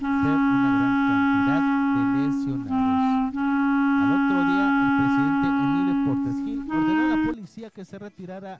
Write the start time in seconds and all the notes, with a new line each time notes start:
0.00 C#4
2.65 C4
3.32 C#4
6.66 D#4